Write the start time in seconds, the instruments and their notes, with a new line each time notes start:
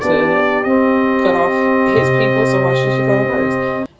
0.00 tuba B3, trombone D4, horn G4, trumpet D5
0.63 tuba C4, trombone C4, trumpet D#5
1.95 tuba C3
3.23 tuba C4